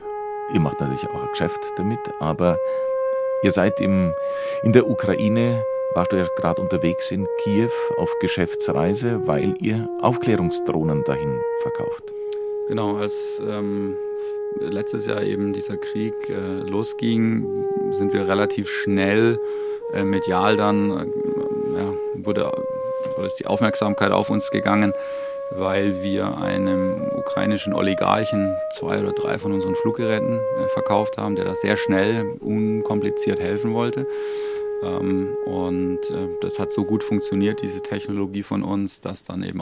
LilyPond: \new Staff \with { instrumentName = "horn" } { \time 4/4 \tempo 4 = 50 gis'2 c''4 cis''4 | c''2 ais'4 gis'8 fis'8 | f'4 ais'4 gis'2~ | gis'2~ gis'8 g'4 gis'8~ |
gis'8 ais'4 gis'4 c''4 cis''8~ | cis''2 c''8 cis''8 dis''4 | gis'8 ais'8 c''4 ais'4 gis'4~ | gis'1 | }